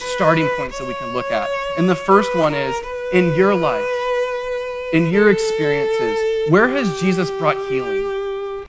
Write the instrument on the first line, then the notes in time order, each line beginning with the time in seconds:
violin
0.00 B4
0.70 C#5
2.10 B4
2.48 A#4
2.83 B4
5.12 A4
6.53 G4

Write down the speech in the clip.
starting points that we can look at. And the first one is in your life, in your experiences, where has Jesus brought healing?